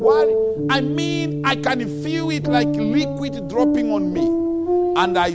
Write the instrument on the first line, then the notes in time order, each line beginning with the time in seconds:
tuba
0.00 A3
0.56 D3
2.44 D4
2.98 C#4
3.55 D4
4.15 E4
4.65 F4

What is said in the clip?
worry I mean, I can feel it like liquid dropping on me. And I